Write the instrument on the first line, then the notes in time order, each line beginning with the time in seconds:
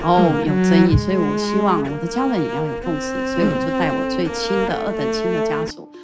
cello
0.00 A#3
0.46 F#3
0.89 G#3
1.87 A#3
2.82 C4
4.25 A#3
4.71 A3